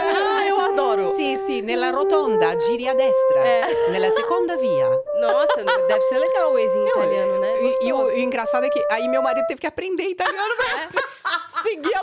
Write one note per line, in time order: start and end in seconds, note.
0.00 1.68 G4
1.69 1.97 F4
1.97 2.23 G4
2.23 2.51 A4
2.51 2.79 A#4
2.82 3.66 C5
3.66 3.94 A#4
3.94 4.19 A4
4.19 4.47 A#4
4.48 5.04 C5
5.06 5.62 D5
5.62 8.42 C5
8.42 8.97 D5
8.97 9.53 E5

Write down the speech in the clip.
ah, eu adoro. Sì, sì, nella rotonda giri a destra. É. Nella seconda via. Nossa, deve ser legal o ex em Não, italiano, né? E, e o, Gostoso. e o engraçado é que aí meu marido teve que aprender italiano pra seguir a